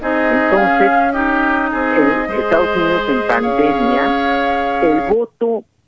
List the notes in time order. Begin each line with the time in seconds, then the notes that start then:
0.00 C4 D#4 G#4 D#5
0.56 C#4 F5
1.12 D#4 G4 D#5
1.71 C4 G#4
2.27 G#3 G#4 C5
3.42 C#4 C#5 F5